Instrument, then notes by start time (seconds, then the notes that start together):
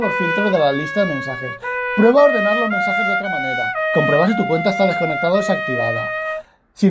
trumpet
0.00 B4
0.53 C#5
1.62 B4
2.16 D#5
2.69 F5
3.23 F#5
3.74 D#5
4.28 F5
5.33 D#5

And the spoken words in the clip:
los filtros de la lista de mensajes. Prueba a ordenar los mensajes de otra manera. Comprueba si tu cuenta está desconectada o desactivada. Si